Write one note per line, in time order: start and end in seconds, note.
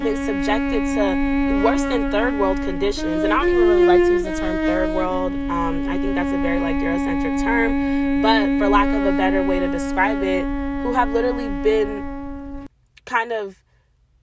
0.00 2.96 C#4
2.96 3.38 D#4
3.40 4.23 F4
4.23 5.07 D#4
5.08 12.66 C#4